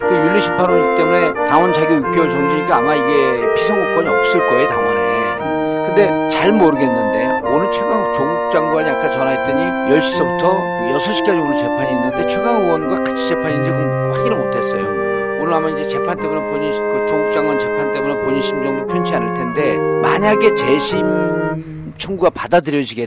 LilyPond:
<<
  \new Staff \with { instrumentName = "trumpet" } { \time 4/4 \tempo 4 = 89 ais'4 f''4 d''4 c''4 | d''4 dis''4 f''8 dis''8 d''4 | g''2 a''4 ais''4~ | ais''4 g''2 a''4~ |
a''2 g''4 dis''4~ | dis''4 d''2. | c''1 | cis''2 c''4 ais'4 | }
  \new Staff \with { instrumentName = "horn" } { \time 4/4 f'2 ais'4 a'4 | ais'2 c''4 ais'4~ | ais'2 c''4 d''4~ | d''4 c''2.~ |
c''4 d''2 c''8 b'8 | c''2 ais'2 | gis'1~ | gis'4 g'4 gis'2 | }
  \new Staff \with { instrumentName = "trombone" } { \time 4/4 d'4 c'4 d'8 dis'8 f'4~ | f'4 g'4 f'2 | dis'2. f'4~ | f'4 e'2 f'4~ |
f'2 g'2~ | g'1 | dis'1 | f'4 ais4 c'8 cis'8 dis'4 | }
  \new Staff \with { instrumentName = "tuba" } { \time 4/4 ais4 a4 ais4 f4 | ais4 a8 g8 a4 ais4 | dis4 dis'8 d'8 c'4 ais4~ | ais2 c'4 f4 |
f'8 e'8 d'8 c'8 b4 c'4 | c4 g2. | gis2. g4 | f4 dis4 gis4 dis4 | }
>>